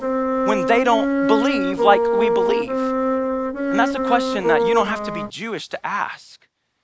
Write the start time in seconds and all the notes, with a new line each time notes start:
0.00 C4
0.86 C#4
1.77 A#3
2.66 C4
3.53 C#4
3.94 C4
4.42 A#3
4.83 G#3